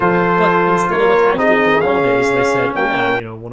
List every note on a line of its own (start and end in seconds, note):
0.00 0.90 F3
0.00 1.36 F4
0.00 0.90 A4
0.00 0.90 C5
0.90 1.33 A#3
0.90 1.36 A#4
0.90 1.36 C#5
1.33 1.78 C4
1.33 1.82 D#4
1.33 2.75 G#4
1.33 1.80 D#5
1.80 2.75 C#4
1.80 3.20 C#4
1.80 2.72 F5
2.75 3.20 A#3
2.75 3.20 A#4
2.75 3.20 G5